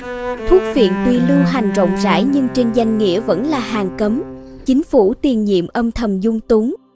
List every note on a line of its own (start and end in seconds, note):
0.00 0.38 B3
0.38 0.76 A3
0.76 1.14 G3
1.15 1.53 F3
1.54 2.27 G3
2.27 4.58 C3